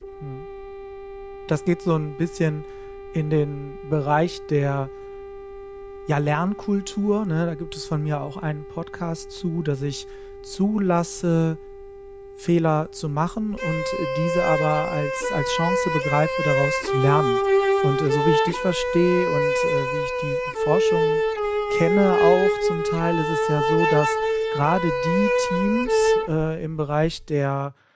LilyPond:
\new Staff \with { instrumentName = "violin" } { \time 4/4 \tempo 4 = 73 g'1~ | g'1~ | g'1~ | g'1~ |
g'8 c''2 b'4 c''8~ | c''8 g'4. a'8 b'4.~ | b'4 a'4 gis'2 | a'2 b'4. a'8 | }